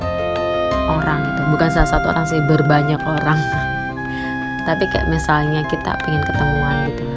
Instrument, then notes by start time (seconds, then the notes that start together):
clarinet
0.00 D#5
0.97 F5
2.95 G5
3.95 G#5
5.89 G5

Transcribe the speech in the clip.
orang itu bukan salah satu orang sih berbanyak orang. Tapi kayak misalnya kita pengen ketemuan gitu